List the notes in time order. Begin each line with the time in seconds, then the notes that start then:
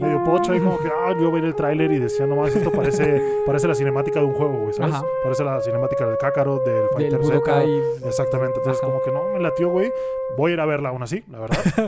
0.00 F4
0.50 A#4
1.51 G#4
1.76 G4
1.99 G#4
4.98 C5
5.50 C#5
6.52 C5
6.98 A#4
8.01 C5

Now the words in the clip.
Medio pocho ahí, como que, ah, yo veía el tráiler y decía, no más, esto parece, parece la cinemática de un juego, güey, ¿sabes? Ajá. Parece la cinemática del Kakarot, del Del Fighter Z. Budokai. Exactamente, entonces Ajá. como que no me latió, güey. Voy a ir a verla aún así, la verdad.